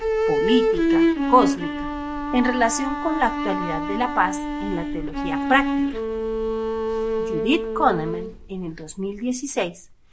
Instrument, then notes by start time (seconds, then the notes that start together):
viola
0.00 A4
0.76 E4
1.16 C#4
1.59 D4
5.13 C#4
5.92 A3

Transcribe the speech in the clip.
política, cósmica, en relación con la actualidad de la paz en la teología práctica. Judith Kahneman, en el 2016,